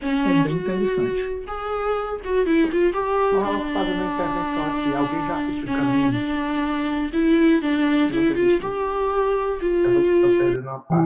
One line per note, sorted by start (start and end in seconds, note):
0.02 0.47 C#4
0.47 1.45 F#4
1.47 2.20 G#4
2.24 2.46 F#4
2.46 2.70 E4
2.72 2.93 F4
2.93 3.42 G4
3.44 5.65 D4
5.67 6.12 C#4
6.12 7.10 D4
7.13 7.61 E4
7.61 8.11 D4
8.12 8.35 E4
8.35 8.60 F4
8.61 9.60 G4
9.61 10.56 F4